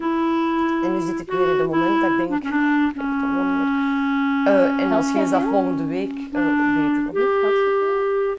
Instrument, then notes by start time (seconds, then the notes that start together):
clarinet
0.00 E4
1.27 F#4
1.69 E4
2.28 D4
2.43 C#4
2.50 D4
2.94 C#4
6.30 D4
7.12 G4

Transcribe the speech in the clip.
En nu zit ik weer in een moment dat ik denk, oh, ik weet het allemaal niet meer. Eh, en Helpt misschien is dat veel? volgende week eh, beter. Of lief? Helpt je veel?